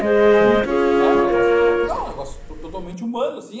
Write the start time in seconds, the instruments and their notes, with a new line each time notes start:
0.00 cello G#3, horn G#4, clarinet C5, flute D#5
0.64 cello C#4, horn F4, clarinet G#4, flute C#5
1.28 cello A#3, clarinet A#4